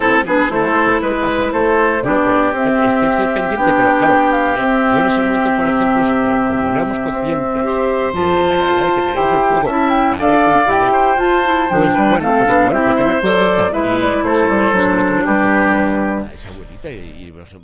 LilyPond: <<
  \new Staff \with { instrumentName = "flute" } { \time 4/4 \tempo 4 = 118 a'8 b'8 c''4 b'4 c''4 | d''4 e''2 g''4~ | g''8 f''8 e''2.~ | e''1 |
a''2 g''4 a''8 g''8 | f''4 g''4 a''4 g''4 | f''4 e''4 d''4 e''8 d''8 | c''2 b'2 | }
  \new Staff \with { instrumentName = "oboe" } { \time 4/4 a'8 gis'8 a'4 b'4 a'4 | g'1~ | g'1~ | g'2. c''4~ |
c''2. e''4 | d''4. c''2 b'8 | a'4 g'8 c''4. b'4 | a'2 g'2 | }
  \new Staff \with { instrumentName = "clarinet" } { \time 4/4 e'8 d'8 e'2. | d'4 c'2 d'4~ | d'4 c'2.~ | c'2. g'4 |
f'2 g'4 e'4 | a'4 g'4 f'8 e'8 d'4 | c'8 d'8 e'4 a'4 e'4~ | e'4 d'2. | }
  \new Staff \with { instrumentName = "bassoon" } { \time 4/4 c'8 b8 a4 gis4 a4 | b4 c'2 b4~ | b4 c'2 c4~ | c2 c'2 |
f4 f'4 e'4 cis'4 | d'4 e'4 f'4 f8 g8 | a8 b8 c'4 fis4 gis4 | a8 g8 fis4 g2 | }
>>